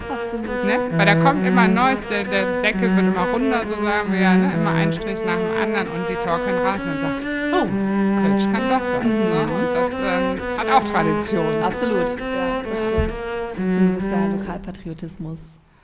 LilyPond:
\new Staff \with { instrumentName = "cello" } { \time 4/4 \tempo 4 = 133 ais4 b4 e4 fis4 | gis8 ais8 b4 fis4 b8 a8 | gis4 fis4 e4 a4~ | a4 ais4 b4 cis'4 |
d'4 g2 c'8 b8 | a4 b4 c'4 b8 a8 | gis4 a4 b4 c'4 | a4 ais4 fis4 g4 | }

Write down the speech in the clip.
Absolut. Ne? Weil da kommt immer ein Neues, der, der Deckel wird immer runder, so sagen wir ja, ne? immer ein Strich nach dem anderen und die torkeln raus und sagt, oh, Kölsch kann doch was. Ne? Mhm. Ne? Und das ähm, hat auch Tradition. Absolut, ja, das ja. stimmt. So ein gewisser Lokalpatriotismus.